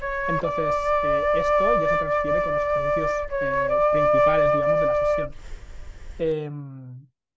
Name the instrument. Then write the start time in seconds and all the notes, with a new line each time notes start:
flute
0.00 C#5
0.42 D5
3.29 C#5
3.68 D5